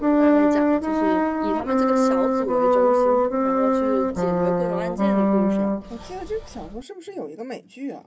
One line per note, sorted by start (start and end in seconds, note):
0.00 0.81 D4
0.81 1.64 D#4
1.64 2.47 C4
2.47 3.29 B3
3.29 4.12 C4
4.15 4.97 F3
4.97 5.80 G3